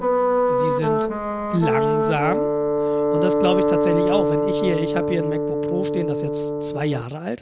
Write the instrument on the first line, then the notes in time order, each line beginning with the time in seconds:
bassoon
0.00 B3
0.81 A3
1.08 G#3
1.59 A3
2.15 D3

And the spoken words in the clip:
Sie sind langsam. Und das glaube ich tatsächlich auch. Wenn ich hier, ich habe hier ein MacBook Pro stehen, das jetzt zwei Jahre alt